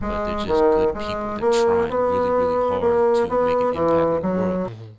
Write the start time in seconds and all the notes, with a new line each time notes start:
0.01 G#3
0.46 D#3
0.94 G#3
1.40 A#3
1.89 B3
2.80 A#3
3.28 B3
3.73 E3
4.22 F#3